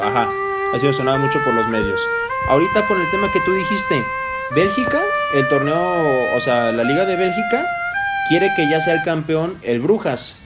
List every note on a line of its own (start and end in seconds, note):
0.01 1.13 G4
1.13 1.70 A4
1.72 2.28 A#4
2.28 4.50 C5
4.50 5.63 D5
5.63 6.76 D#5
6.82 7.93 F5
7.93 9.05 G5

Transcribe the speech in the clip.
ajá, ha sido sonada mucho por los medios. Ahorita con el tema que tú dijiste, Bélgica, el torneo, o sea, la Liga de Bélgica quiere que ya sea el campeón el Brujas.